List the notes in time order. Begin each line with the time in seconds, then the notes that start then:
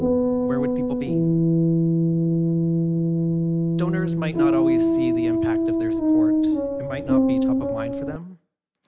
0.00 B3
1.06 E3
4.35 E4
5.98 D#4
6.52 C#4
7.08 C4
7.59 C#4